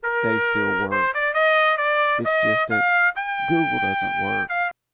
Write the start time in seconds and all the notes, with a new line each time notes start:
0.02 A#4
0.91 C5
1.14 D5
1.33 D#5
1.77 D5
2.24 D#5
2.70 F5
3.15 G5
4.49 F5